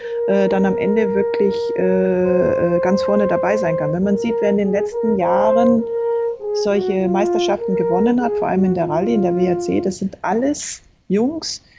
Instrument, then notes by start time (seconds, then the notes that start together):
horn
0.00 A#4
2.21 C5
4.01 A#4
4.61 G#4
4.91 A#4
5.19 C5
5.78 A#4
6.39 G#4
6.70 F#4
6.97 F4
7.57 A#4
8.17 G#4
8.50 F#4
8.79 F4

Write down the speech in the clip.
äh, dann am Ende wirklich äh, äh, ganz vorne dabei sein kann. Wenn man sieht, wer in den letzten Jahren solche Meisterschaften gewonnen hat, vor allem in der Rallye, in der WRC, das sind alles Jungs,